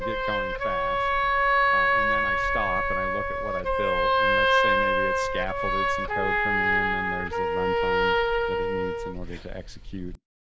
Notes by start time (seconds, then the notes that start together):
0.00 C5
0.59 C#5
3.64 C5
5.47 C#5
6.08 G#4
7.30 A#4